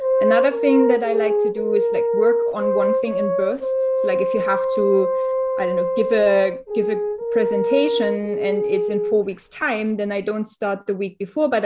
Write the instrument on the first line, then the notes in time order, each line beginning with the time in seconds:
horn
0.00 C5
0.50 A#4
1.02 G#4
1.55 A#4
2.56 C5
3.04 C#5
3.59 C5
6.67 G#4
7.17 A#4
8.21 G#4